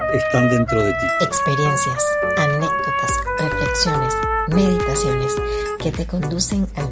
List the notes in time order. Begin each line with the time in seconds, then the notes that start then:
0.00 D#5
0.67 E5
1.30 C#5
1.95 D5
2.59 C#5
3.25 B4
3.86 A4
4.52 G#4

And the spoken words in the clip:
están dentro de ti. Experiencias, anécdotas, reflexiones, meditaciones que te conducen al